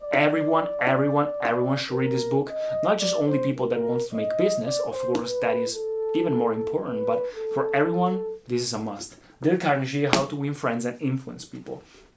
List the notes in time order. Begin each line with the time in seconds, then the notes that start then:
0.00 D5
1.89 A#4
2.46 D#5
3.00 D5
3.26 C5
3.56 A#4
4.11 D#5
4.64 D5
4.90 C5
5.18 B4
5.72 A4
6.82 B4
7.33 A4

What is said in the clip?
Everyone, everyone, everyone should read this book. Not just only people that wants to make business, of course, that is even more important, but for everyone, this is a must. Dale Carnegie, How to Win Friends and Influence People.